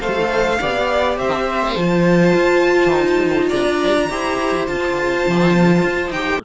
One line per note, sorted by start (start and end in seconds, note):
0.00 0.59 A3
0.00 0.59 A4
0.00 0.58 C5
0.00 1.17 F5
0.60 1.17 B3
0.60 1.76 G4
0.60 1.18 D5
1.17 1.75 C4
1.17 3.48 C5
1.17 1.75 E5
1.75 2.34 F3
1.75 4.09 F4
1.75 3.49 A5
2.34 2.91 F4
2.91 3.50 D#4
3.48 4.10 D4
3.48 4.07 D5
3.48 4.65 A#5
4.09 4.67 E4
4.09 4.67 G4
4.09 6.40 C5
4.67 6.13 F4
4.67 5.26 F4
4.67 6.12 A5
5.27 5.82 F3
5.82 6.09 F4
6.09 6.39 D#4
6.09 6.40 G4
6.09 6.40 G5